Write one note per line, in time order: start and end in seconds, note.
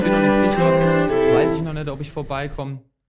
0.00 0.55 G3
0.00 0.53 D4
0.00 1.60 G4
0.00 0.54 B4
0.54 1.06 E3
0.54 0.81 C4
0.54 1.08 C5
0.83 1.09 D4
1.06 1.59 C3
1.06 1.61 E4
1.06 1.60 A4